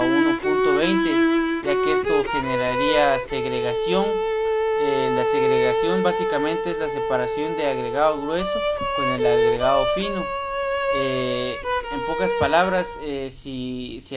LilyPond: \new Staff \with { instrumentName = "violin" } { \time 4/4 \tempo 4 = 147 e'4 fis'4 e'2 | fis'4 gis'8 ais'8 b'2 | a'1~ | a'1~ |
a'1~ | a'8 d''4 cis''4 a'4 d''8~ | d''8 cis''2.~ cis''8~ | cis''8 b'8 ais'2. | }